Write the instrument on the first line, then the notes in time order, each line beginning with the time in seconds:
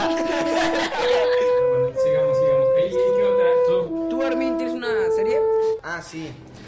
horn
0.00 E4
0.97 B4
1.94 C5
2.91 B4
3.85 E4
4.83 A4